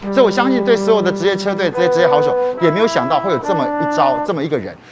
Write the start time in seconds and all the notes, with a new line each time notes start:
0.02 G3
1.73 B3
2.56 E4
3.43 D4